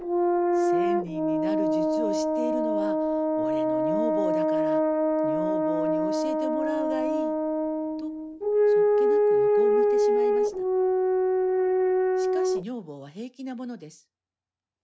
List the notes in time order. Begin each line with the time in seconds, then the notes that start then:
0.00 F4
1.06 D#4
8.41 G#4
10.53 F#4